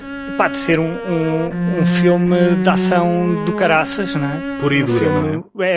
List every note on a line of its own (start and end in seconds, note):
0.00 0.75 C#4
0.75 1.50 A#3
1.51 2.26 F3
2.28 3.02 F#3
3.02 3.76 G#3
3.76 4.88 C#4
4.88 5.23 B3